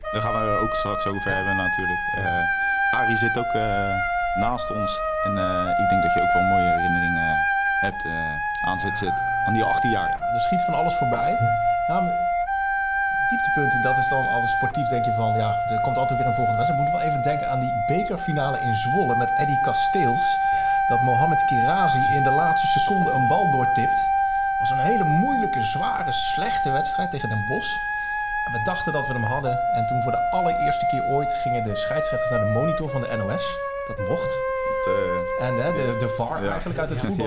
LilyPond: \new Staff \with { instrumentName = "flute" } { \time 4/4 \tempo 4 = 53 dis''4 gis''4 g''4 f''4 | dis''4 f''4 g''4 gis''4 | g''4 f''2 g''4~ | g''4 f''2. |
g''1~ | g''1 | gis''2 f''2 | dis''4 cis''4 c''2 | }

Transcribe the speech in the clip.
Daar gaan we ook straks over Ja. hebben natuurlijk. Eh Arie zit ook eh, naast ons. En eh, ik denk dat je ook wel mooie herinneringen hebt eh, aan ZZ. Aan die 18 jaar. Ja, er schiet van alles voorbij. Nou, maar dieptepunten, dat is dan altijd sportief. Denk je van, ja, er komt altijd weer een volgende wedstrijd. We moeten wel even denken aan die bekerfinale in Zwolle met Eddie Kasteels. Dat Mohamed Kirazi in de laatste seconde een bal doortipt. was een hele moeilijke, zware, slechte wedstrijd tegen Den Bosch. En we dachten dat we hem hadden. En toen voor de allereerste keer ooit gingen de scheidsrechters naar de monitor van de NOS. Dat mocht. Eh, En hè, de, de VAR Ja. eigenlijk uit het voetbal.